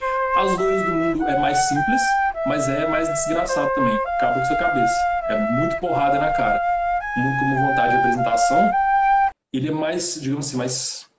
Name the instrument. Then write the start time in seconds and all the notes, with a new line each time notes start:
flute
0.00 C5
0.57 E5
1.19 F#5
1.74 G5
2.33 E5
3.48 C5
4.05 F5
5.21 E5
5.85 F5
7.00 G#5
7.57 G5
8.16 F5
8.71 G5